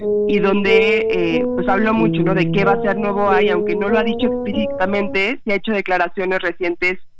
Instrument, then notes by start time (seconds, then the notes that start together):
tuba
0.00 G#3
0.66 A3
1.30 B3
1.97 E3
2.60 A#3
3.25 G#3
3.88 A#3
4.20 B3
4.52 C#4